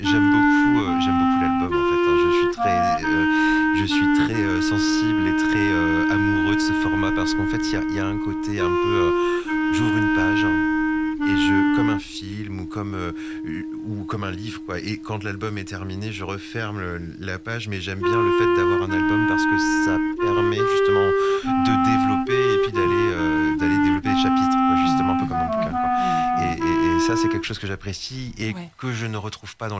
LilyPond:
\new Staff \with { instrumentName = "clarinet" } { \time 4/4 \tempo 4 = 70 d'4 c'4 f'4 ais8 dis'8~ | dis'8 d'8 dis'2.~ | dis'2 f'4 dis'4~ | dis'4 d'4 dis'2~ |
dis'1~ | dis'4 f'4 dis'4. f'8 | g'4 c'4 g'8 f'8 dis'8 d'8 | c'4. b16 a16 b4 e'4 | }